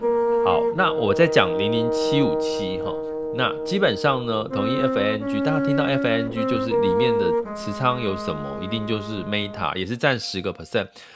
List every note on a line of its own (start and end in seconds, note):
0.00 0.73 A#3
0.73 4.44 D#3
4.49 5.18 C4
5.18 6.29 C#4
6.34 6.69 C4
6.69 7.43 A#3
7.44 9.66 G#3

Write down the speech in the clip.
好，那我再讲零零七五七哈。那基本上呢，统一 FNG，大家听到 FNG 就是里面的持仓有什么，一定就是 Meta，也是占十个 percent。